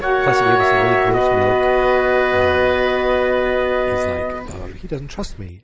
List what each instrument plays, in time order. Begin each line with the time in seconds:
0.00 cello A#3, saxophone F#4, oboe C#5, trumpet F#5
0.59 trumpet E5
1.12 cello B3, oboe B4, trumpet D#5